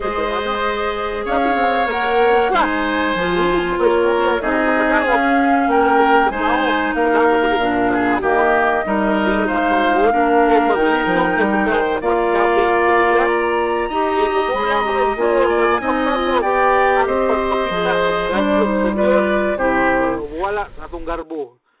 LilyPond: <<
  \new Staff \with { instrumentName = "flute" } { \time 4/4 \tempo 4 = 95 dis''2 f''4 fis''4 | gis''2 cis''4 dis''4 | f''4 g''4 gis''4 f''4~ | f''4 dis''2 f''4~ |
f''4 g''2 f''4~ | f''4 ais''2 b''8 ais''8 | gis''2 g''4 dis''4~ | dis''4 d''8 c''8 d''4 c''4 | }
  \new Staff \with { instrumentName = "oboe" } { \time 4/4 c''2 cis''2 | c''2 ais'4 gis'4~ | gis'4 ais'4 c''4 ais'4~ | ais'8 gis'8 g'4 ais'4 c''4 |
ais'2~ ais'8 c''8 d''4~ | d''2 dis''2~ | dis''8 d''8 dis''4 d''4 c''4~ | c''2 b'4 g'4 | }
  \new Staff \with { instrumentName = "clarinet" } { \time 4/4 gis'2. ais'4 | dis'4 f'2 dis'4 | cis'2 dis'2 | d'4 ais4 dis'2 |
d'4 dis'2 f'4~ | f'2 g'4 gis'8 g'8 | f'4 dis'8 f'8 g'2 | gis'4 d'8 dis'8 f'4 e'4 | }
  \new Staff \with { instrumentName = "bassoon" } { \time 4/4 gis2 cis'8 c'8 ais4 | gis4 f4 ais4 c'4 | cis'4 ais4 gis4 ais4 | ais,4 dis4 g4 gis4 |
ais4 dis8 f8 g8 dis8 ais4~ | ais2 dis'4 gis4 | ais4 c'4 b4 c'4 | f4 g2 c4 | }
>>